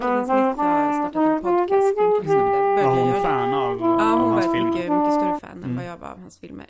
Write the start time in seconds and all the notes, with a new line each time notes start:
0.00 B3
0.27 C4
0.55 D4
1.12 D#4
1.41 F4
1.67 G4
1.93 G#4
2.24 G4
3.76 E4
4.84 D4